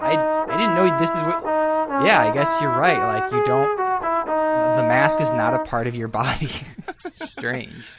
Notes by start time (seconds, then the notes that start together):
0.00 D#4
0.48 E4
1.45 D#4
1.88 C#4
2.12 D#4
2.36 E4
2.84 F#4
3.31 G#4
3.77 F#4
4.02 E4
4.27 D#4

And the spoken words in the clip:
I I didn't know this is what. Yeah, I guess you're right. Like you don't. The mask is not a part of your body. it's strange.